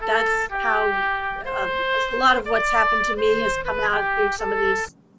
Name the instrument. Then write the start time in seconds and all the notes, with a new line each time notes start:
oboe
0.00 A4
0.49 G4
1.44 C5
2.45 D5
3.16 C5
3.65 B4
3.90 G4
4.38 A4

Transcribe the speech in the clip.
that's how uh, a lot of what's happened to me has come out through some of these,